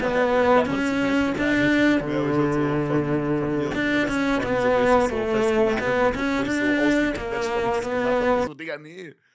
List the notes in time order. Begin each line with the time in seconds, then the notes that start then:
0.00 B3
0.65 C#4
1.38 D4
2.00 D3
3.75 D4
4.08 C#4
4.43 B3
5.09 A3
5.79 B3
6.15 C#4
6.45 D4
7.16 A#3
7.83 B3